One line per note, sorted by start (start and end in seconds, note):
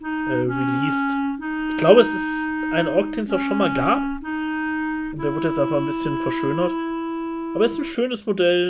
0.00 0.46 D#4
0.46 1.38 C#4
1.38 3.25 D#4
3.26 4.19 C#4
4.21 5.14 D#4
5.16 7.95 E4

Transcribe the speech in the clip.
äh, released. Ich glaube, es ist ein Ork, den es auch schon mal gab. Und der wird jetzt einfach ein bisschen verschönert. Aber es ist ein schönes Modell.